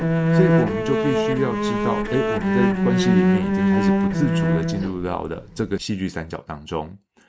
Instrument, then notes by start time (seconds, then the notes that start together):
cello
0.00 E3
0.67 A3
1.36 G#3
2.06 A3
2.41 G3
2.75 F#3
3.41 G3
4.13 E3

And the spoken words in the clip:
所以我们就必须要知道，哎，我们在关系里面已经开始不自主的进入到的这个戏剧三角当中，